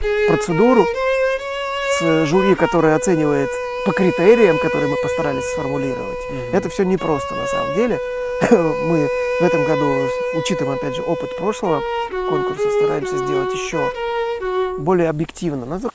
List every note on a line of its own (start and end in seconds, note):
0.01 0.48 G#4
0.48 0.93 A#4
0.93 1.38 C5
1.38 2.32 C#5
2.32 2.55 B4
2.56 2.78 A#4
2.78 6.97 B4
6.97 7.90 C#5
7.90 11.62 B4
11.64 12.10 A#4
12.11 12.56 F#4
12.56 13.01 G#4
13.01 13.71 F#4
13.71 13.94 B4
13.94 14.40 A#4
14.40 14.86 F#4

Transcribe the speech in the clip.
процедуру с жюри, которое оценивает по критериям, которые мы постарались сформулировать. Mm-hmm. Это все непросто на самом деле. мы в этом году, учитывая, опять же, опыт прошлого конкурса, стараемся сделать еще более объективно. Но ну,